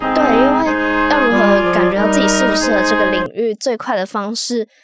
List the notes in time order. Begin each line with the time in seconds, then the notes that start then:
0.00 G#2 C4 D#4 G#4
0.64 G#3 D#4 G#4 C5
1.30 G3 F4 D5
1.62 F3
1.94 G3 D#4 A#4 D#5
2.59 G#3 G#4 C5